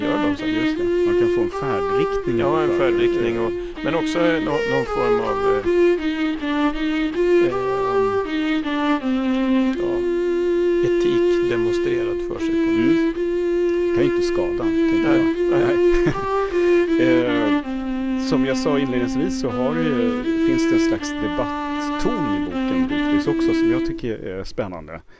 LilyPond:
\new Staff \with { instrumentName = "viola" } { \time 4/4 \tempo 4 = 80 d'8 dis'8 f'4 g'4 f'4~ | f'4 dis'4 ais'8 gis'8 g'8 f'8 | dis'8 d'8 dis'8 f'8 g'4 dis'8 d'8 | c'4 f'2.~ |
f'8 e'4 f'2 e'8~ | e'8 f'4 g'8 f'8 e'8 d'8 c'8~ | c'2 b4 e'4 | d'2 c'8 d'8 e'4 | }